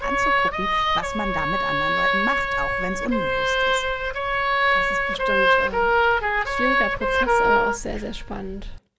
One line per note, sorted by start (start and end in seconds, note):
0.00 0.51 C#5
0.51 1.02 D#5
1.02 3.08 C#5
3.10 4.14 C5
4.14 5.17 C#5
5.18 5.70 C5
5.72 6.21 A#4
6.21 6.45 G#4
6.45 6.97 C#5
7.00 7.26 C5
7.26 7.78 A#4